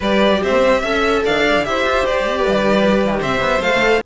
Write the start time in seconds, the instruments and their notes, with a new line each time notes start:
0.00 cello G3, viola G4, violin B4 D5
0.43 cello C4, violin C5 E5
0.80 cello C#4, viola A4, violin E5
1.25 cello D4, violin D5 F5
1.64 cello E4, viola G4, violin C5 E5
1.85 cello F4
2.06 cello G4, violin D5
2.38 violin B4
2.47 cello G3
3.19 cello C4, violin C5 E5
3.40 cello B3
3.60 cello A3, viola A4, violin F5